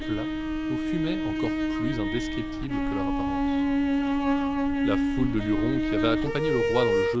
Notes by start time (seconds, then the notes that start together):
0.00 D#4
2.68 C#4
5.39 D#4
6.26 A#4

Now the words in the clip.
plats aux fumets encore plus indescriptibles que leur apparence. La foule de lurons qui avait accompagné le roi dans le jeu